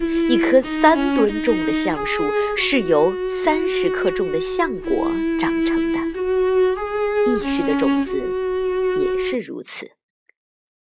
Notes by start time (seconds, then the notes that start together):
0.00 E4
0.64 D#4
0.93 C#4
1.28 D#4
1.95 G#4
2.57 F#4
4.84 E4
6.14 F#4
6.76 G#4
7.41 C#4
8.06 F#4